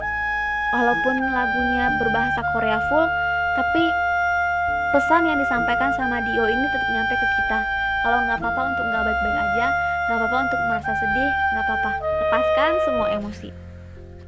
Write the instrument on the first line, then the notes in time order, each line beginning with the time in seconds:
clarinet
0.00 G#5
1.19 G5
2.41 F5
5.99 G5
8.39 F5
10.83 G5
12.00 D#5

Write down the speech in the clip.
walaupun lagunya berbahasa Korea full, tapi pesan yang disampaikan sama Dio ini tetap nyampe ke kita kalau nggak apa-apa untuk nggak baik-baik aja nggak apa-apa untuk merasa sedih nggak apa-apa lepaskan semua emosi